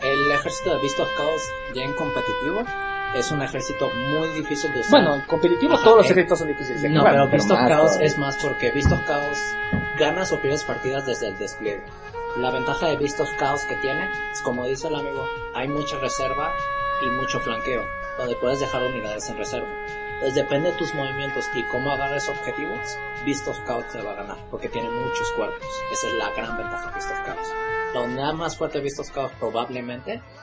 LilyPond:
\new Staff \with { instrumentName = "oboe" } { \time 4/4 \tempo 4 = 68 d''8 c''4. b'4 g'4 | c''4 gis'4 ais'4 gis'4~ | gis'1~ | gis'4.~ gis'16 ais'4 gis'4~ gis'16~ |
gis'8. ais'4 cis''2~ cis''16~ | cis''8. c''4 gis'2~ gis'16~ | gis'1 | ais'4 c''4 f'8 g'8 a'4 | }